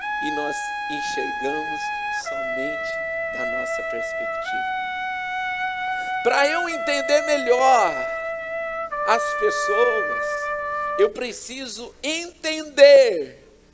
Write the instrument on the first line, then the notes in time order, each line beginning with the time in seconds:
trumpet
0.00 G#5
2.25 E5
4.45 F#5
6.69 E5
8.90 D5